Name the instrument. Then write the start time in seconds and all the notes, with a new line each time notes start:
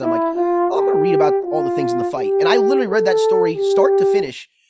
horn
0.02 E4
0.35 F4
0.71 G4
1.42 F4
2.15 G4
2.87 A4
3.54 G4